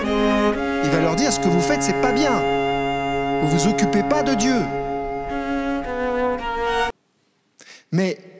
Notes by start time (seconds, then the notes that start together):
0.00 G#3 C4 G#4 D#5
0.54 C#4 F5
1.10 C#3
5.29 C#4
5.85 B3
6.39 A#3 A#4
6.65 F#5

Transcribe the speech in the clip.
il va leur dire, ce que vous faites, c'est pas bien. Vous vous occupez pas de Dieu. Mais